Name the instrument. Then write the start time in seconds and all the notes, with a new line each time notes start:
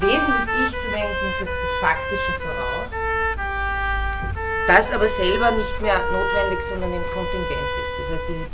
oboe
0.00 G4
0.46 A4
0.72 B4
0.99 C5
1.45 B4
1.95 C5
2.39 B4
2.91 A4
3.36 G4
4.35 A4
4.84 B4
5.82 A#4
6.80 B4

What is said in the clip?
Wesen des Ich zu denken setzt das Faktische voraus, das aber selber nicht mehr notwendig, sondern im Kontingent ist. Das heißt, das ist